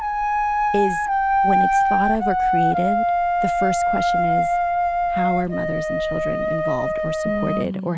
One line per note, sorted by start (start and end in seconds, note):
0.00 1.07 G#5
1.07 2.16 G5
2.19 2.73 F#5
2.73 5.45 F5
5.48 7.65 D#5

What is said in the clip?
is when it's thought of or created, the first question is, how are mothers and children involved or supported or Mm.